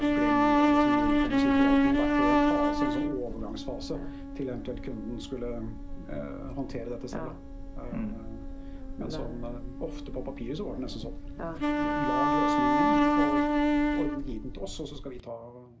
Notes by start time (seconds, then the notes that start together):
0.00 D4
1.30 C#4
1.93 D4
3.21 C#4
11.60 D4